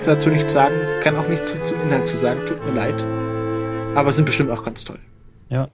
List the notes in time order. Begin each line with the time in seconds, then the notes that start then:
0.00 D3 E4 A4 C5
0.58 F4
1.05 B2 D4 B4
1.56 E3 B3 G#4
2.11 E4
2.36 D4
2.57 A2 C4 E4 A4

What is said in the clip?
dazu nichts sagen, kann auch nichts zum Inhalt zu sagen, tut mir leid. Aber sind bestimmt auch ganz toll. Ja.